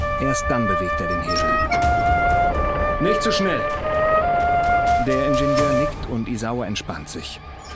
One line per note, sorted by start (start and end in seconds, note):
0.00 1.25 D5
1.25 1.67 D#5
1.69 2.52 F5
2.52 3.79 D5
3.80 4.21 D#5
4.21 5.06 F5
5.06 5.91 D5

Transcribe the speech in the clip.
Erst dann bewegt er den Hebel. Nicht zu schnell. Der Ingenieur nickt und Isawa entspannt sich.